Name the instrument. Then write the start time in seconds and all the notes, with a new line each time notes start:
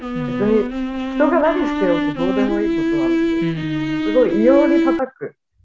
viola
0.00 B3
0.70 C4
1.44 D4
2.15 C4
2.48 E4
3.56 D#4
4.30 E4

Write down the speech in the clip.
うん。別に人が何してよってどうでもいいことなのに、うん。すごい異様に叩く